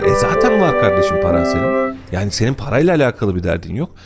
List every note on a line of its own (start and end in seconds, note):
0.00 0.32 G3
0.00 1.92 G4
0.00 0.32 B4
0.00 1.29 D5
0.32 0.65 A3
0.32 0.64 C5
0.65 0.96 B3
0.65 1.60 D5
0.96 1.28 G3
1.28 1.92 C4
1.28 1.96 E5
1.60 1.92 C5